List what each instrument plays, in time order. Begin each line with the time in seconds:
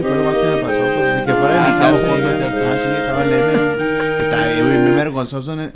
0.00 tuba C4, viola D#4, clarinet G4 D#5
0.32 tuba A#3
0.65 tuba G#3, clarinet C5 G5
0.95 tuba G3
1.25 tuba G#3, viola D4, clarinet F4 F5
1.57 tuba F3
1.88 tuba G3, viola D#4, clarinet A#4 D#5
2.18 clarinet F5
2.51 tuba G#3, clarinet C5
3.13 tuba A#3, viola D4, clarinet A#4
3.76 tuba D#3, viola D#4, clarinet G5
4.39 tuba D#4
4.70 tuba D4, viola F4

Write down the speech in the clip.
y fue lo más que me pasó, pues, así que fuera de Ah, mi estábamos casa. juntos, llegaron- ¿cierto? Ah, sí, estaba en Lene, güey. Estaba bien, bien vergonzoso,